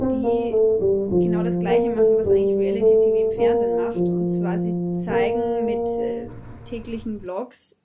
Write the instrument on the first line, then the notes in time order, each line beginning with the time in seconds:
tuba
0.00 C4
0.23 A#3
0.51 A3
0.80 G3
1.10 F3
1.67 A#3
1.96 A3
2.24 G3
2.79 A3
3.37 A#3
3.94 F3
5.10 A#3